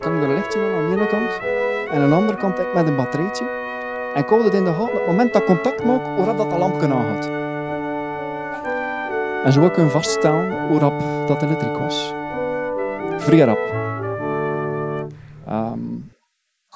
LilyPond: <<
  \new Staff \with { instrumentName = "trumpet" } { \time 4/4 \tempo 4 = 127 cis''2 dis''4 e''4 | fis''4 dis''2.~ | dis''2~ dis''16 e''4.~ e''16~ | e''16 fis''2.~ fis''8.~ |
fis''2~ fis''16 g''4 fis''8.~ | fis''16 e''2 fis''4.~ fis''16~ | fis''2. e''8 fis''16 g''16 | e''4.~ e''16 d''2~ d''16 | }
  \new Staff \with { instrumentName = "horn" } { \time 4/4 gis'4 a'2 b'4 | cis''4 b'2.~ | b'2.~ b'16 a'8.~ | a'1~ |
a'2~ a'16 b'4 fis'8.~ | fis'16 b'4 a'2~ a'8.~ | a'2 b'4. g'8 | a'4. g'8 fis'2 | }
  \new Staff \with { instrumentName = "trombone" } { \time 4/4 e'2 fis'4 b4 | fis'1~ | fis'2~ fis'16 b4 cis'8.~ | cis'16 d'2.~ d'8.~ |
d'1~ | d'4~ d'16 cis'4 d'4.~ d'16~ | d'1~ | d'8 b8 cis'4 a2 | }
  \new Staff \with { instrumentName = "tuba" } { \time 4/4 cis'8 b8 a4 gis8 fis8 gis4 | ais4 b2.~ | b4~ b16 a4 gis4 a8.~ | a16 d2.~ d8.~ |
d16 d'4 cis'4 b4 a8.~ | a16 g4 a4 d4.~ d16~ | d4 d'4 b4 g8 e8 | a4 a,4 d2 | }
>>